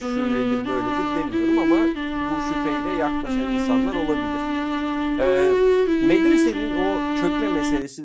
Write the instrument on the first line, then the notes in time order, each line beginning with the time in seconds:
viola
0.01 B3
0.65 D4
1.32 E4
1.95 D4
3.25 C4
3.92 D4
5.21 F#4
5.86 E4
6.53 D4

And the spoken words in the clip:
şöyledir böyledir demiyorum ama bu şüpheyle yaklaşan insanlar olabilir. Ee, medresenin o çökme meselesi